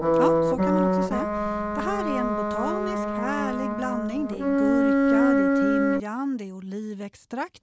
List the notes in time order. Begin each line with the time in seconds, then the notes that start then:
0.00 E3
0.57 F#3
1.10 G#3
4.37 C#4